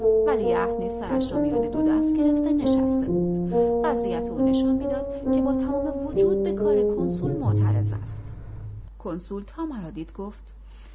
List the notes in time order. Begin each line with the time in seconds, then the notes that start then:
0.00 A3
0.43 A#3
1.09 C4
1.33 D4
1.52 A#3
1.73 D#4
2.17 D4
2.62 C4
3.07 F3
3.51 A#3
4.37 C4
4.80 C#4
5.25 C4
5.68 C#4
6.14 G3
6.58 G#3
6.97 F3
7.23 C#3
7.44 G#2